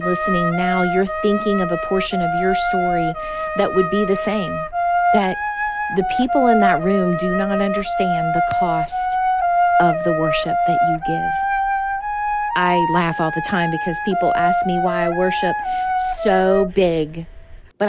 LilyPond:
\new Staff \with { instrumentName = "flute" } { \time 4/4 \tempo 4 = 115 dis''4 f''4 dis''2 | f''2 dis''2~ | dis''4 f''4 gis''4. fis''8 | f''4 dis''2 f''4~ |
f''4 fis''4 f''4 dis''4 | f''4 g''2 gis''4 | ais''4 gis''2 f''4 | fis''8 e''8 gis''4 fis''4 e''8 dis''8 | }